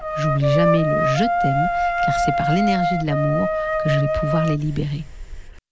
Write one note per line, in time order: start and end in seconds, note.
0.00 0.38 D#5
0.41 0.76 D5
0.76 1.14 D#5
1.14 3.04 F5
3.07 4.59 D#5